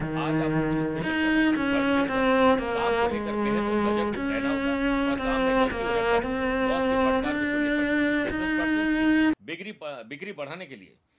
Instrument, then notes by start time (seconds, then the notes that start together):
cello
0.00 D#3
1.03 D#4
1.56 C#4
2.07 C4
2.58 A#3
3.09 G#3
4.16 C#4
5.18 C4
5.70 A#3
6.22 C4
7.23 D4
8.29 D#4